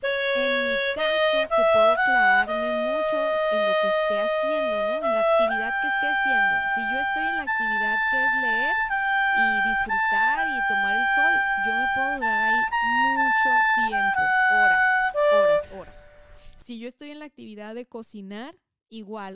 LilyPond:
\new Staff \with { instrumentName = "clarinet" } { \time 4/4 \tempo 4 = 123 cis''2 dis''4 e''4 | fis''4 dis''2.~ | dis''2~ dis''16 e''4 g''8.~ | g''2.~ g''16 a''8.~ |
a''2~ a''16 g''4.~ g''16~ | g''16 a''4 g''2~ g''8.~ | g''4 a''4 ais''4 a''4~ | a''8 g''8 fis''2 d''4 | }